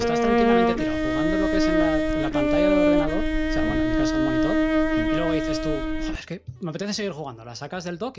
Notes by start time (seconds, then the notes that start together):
0.00 A#3
0.78 D#4
2.32 D4
3.07 D#4